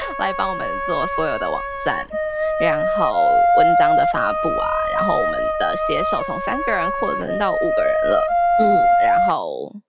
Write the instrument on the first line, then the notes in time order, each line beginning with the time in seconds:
flute
0.00 C#5
2.09 D#5
3.11 F5
4.13 D#5
6.19 C#5
7.26 D#5
8.28 F5